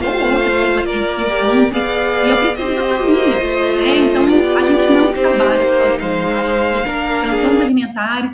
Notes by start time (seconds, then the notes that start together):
0.00 A3 F4 C5 F5
0.84 A#3 A#4 D5
1.27 G4
1.71 B3 G#4 D5 F5
2.54 C4 G4 C5 D#5
3.00 A#3
3.39 A3 F4
4.28 B3 G4 D5
5.10 C4 D#4 C5
5.56 A#3
5.98 G#3 C5 F5
6.85 A#3 D4 A#4
7.30 G#4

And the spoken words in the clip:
ou outra que o paciente se encontre e eu preciso da família, né? Então a gente não trabalha sozinho. Eu acho que os transtornos alimentares